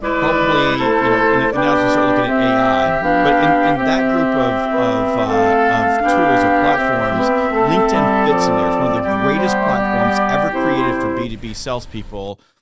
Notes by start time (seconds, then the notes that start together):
0.00 G#3 E4 B4 D5
0.78 A3 A4 C5
1.51 B3 D4 G4 D5
2.25 C4 E5
3.01 B3 D4 F5
3.75 C4 E5
4.70 B3
5.26 A3 A4 F5
6.00 B3 D4 G4
6.76 C4 E5
7.16 B3
7.50 A3 A4
7.92 G3
8.28 F3 D5
9.03 G3 G4
9.37 B3 C5
9.59 A3
9.77 B3 D5
10.51 C3 E4 C5